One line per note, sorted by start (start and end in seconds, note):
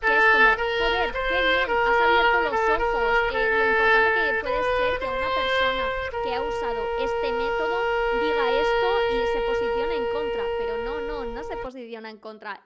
0.02 0.57 A4
0.57 1.12 A#4
1.14 1.67 C5
1.67 2.51 A#4
2.51 2.78 A4
2.78 3.32 A#4
3.32 4.43 A4
4.45 5.00 B4
5.00 6.11 C5
6.12 11.66 A#4